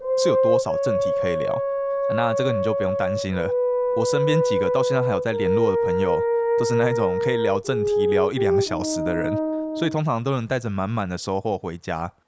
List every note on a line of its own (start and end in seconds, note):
0.00 0.64 C5
0.64 3.31 C#5
3.32 5.30 B4
5.30 7.63 A#4
7.65 8.31 G#4
8.35 8.66 G4
8.66 9.99 D#4